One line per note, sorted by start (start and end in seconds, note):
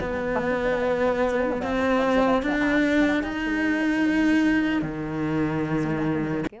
0.00 1.62 B3
1.62 2.42 C4
2.42 3.23 D4
3.23 4.82 D#4
4.82 6.44 D#3